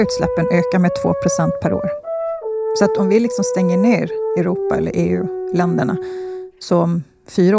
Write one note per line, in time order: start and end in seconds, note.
0.00 0.80 B4
0.80 1.61 C#5
1.62 2.03 D5
2.03 2.42 E5
2.42 3.23 A4
3.23 4.04 B4
4.06 4.46 A4
4.47 4.87 G4
4.90 6.52 F#4